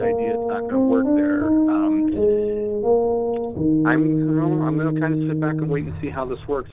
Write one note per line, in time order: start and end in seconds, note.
0.00 0.71 A#3
0.71 1.04 C4
1.04 1.40 D4
1.40 2.11 D#4
2.15 2.82 G#3
2.82 3.54 A#3
3.56 5.70 D#3